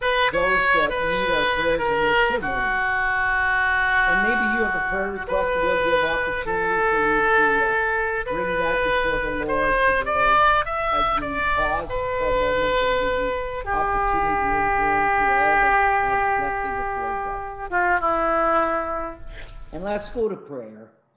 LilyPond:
\new Staff \with { instrumentName = "oboe" } { \time 4/4 \tempo 4 = 100 b'8 cis''4 b'4. ais'4 | fis'1~ | fis'8. b'2 a'4~ a'16~ | a'4.~ a'16 b'2 c''16~ |
c''8. d''4 e''4 d''4 b'16~ | b'2~ b'8. g'4~ g'16~ | g'1~ | g'4. f'8 e'2 | }